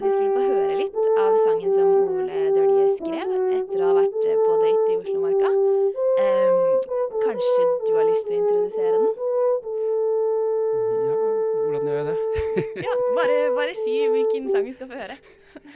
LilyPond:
\new Staff \with { instrumentName = "horn" } { \time 4/4 \tempo 4 = 131 g'2 a'4. g'8~ | g'8 fis'8 g'4. e'8 fis'4 | g'4 a'2 g'4~ | g'4 c''2 b'8 a'8 |
b'4 a'4 gis'4 a'4 | b'4 a'2.~ | a'1 | b'2 a'4. g'8 | }